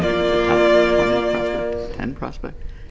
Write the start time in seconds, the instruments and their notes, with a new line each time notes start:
0.00 viola A#3, cello A#3, violin F4 D5